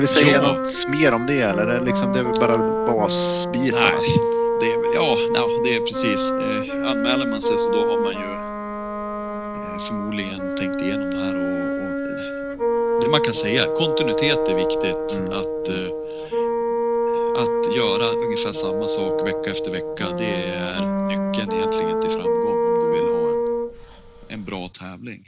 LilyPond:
\new Staff \with { instrumentName = "bassoon" } { \time 4/4 \tempo 4 = 81 c'4 f'4 f8 g8 a4 | f4 ais2. | c'4 cis'4 ais4 gis4~ | gis2 cis'2~ |
cis'4 ais4 dis2~ | dis2 ais2~ | ais4 dis2 f4 | g4 a4 ais2 | }